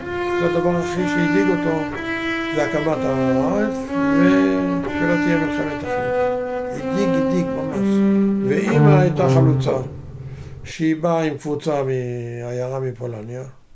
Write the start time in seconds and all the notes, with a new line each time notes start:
0.00 F4
0.96 D4
1.94 E4
2.91 C4
3.87 C#4
4.87 D4
5.83 B3
6.78 C4
7.72 G3
8.71 D3
9.19 C3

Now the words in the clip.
והדבר הכי שהדאיג אותו זה הקמת הארץ, ושלא תהיה מלחמת אחים פה. הדאיג, הדאיג ממש. ואימא הייתה חלוצה, שהיא באה עם קבוצה מעיירה מפולניה, היא